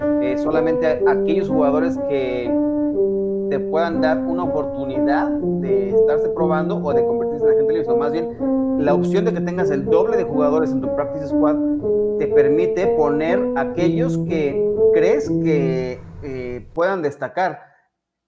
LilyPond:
\new Staff \with { instrumentName = "tuba" } { \time 4/4 \tempo 4 = 122 d'4 b4 g4 c'4 | cis'4 d'4 g2 | c'4 cis'4 d'4 f8 g8 | a4 f4 ais4 a4 |
ais4 c'4 f4. g8 | a8 ais8 c'4 cis'4 d'4 | gis4 a4 ais4 b4 | e4 fis8 gis8 a4 e4 | }